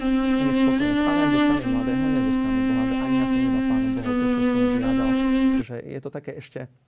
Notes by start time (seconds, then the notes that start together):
0.00 C4
0.80 D4
1.62 C4
4.04 B3
4.80 C4